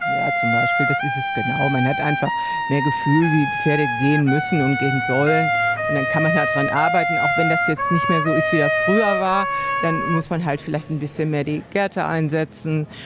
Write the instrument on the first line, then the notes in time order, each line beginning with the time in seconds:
trumpet
0.00 F5
0.99 G5
2.25 A#5
3.21 G#5
4.26 F#5
5.26 F5
5.76 D#5
6.75 F5
7.77 C#5
8.25 D#5
9.25 C#5